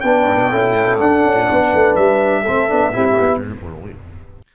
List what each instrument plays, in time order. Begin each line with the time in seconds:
0.00 tuba B3, trombone D4, horn B4, trumpet G5
0.49 tuba C#4, trombone E4, horn A4
0.99 trombone D4, tuba D4, trumpet F#5
1.24 tuba C#4
1.49 tuba B3, horn B4
1.73 tuba A3
1.95 tuba G3, trumpet E5
2.42 tuba A3, trombone C4, horn A4
2.68 tuba B3, trombone D4
2.92 tuba C4, trombone E4, horn G4
3.18 tuba B3